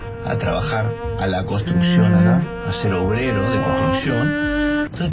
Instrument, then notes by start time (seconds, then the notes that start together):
cello
0.00 A#3
1.65 F3
2.42 A#3
3.24 C4
4.06 D4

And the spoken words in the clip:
a trabajar a la construcción acá, a ser obrero de Wow. construcción. Entonces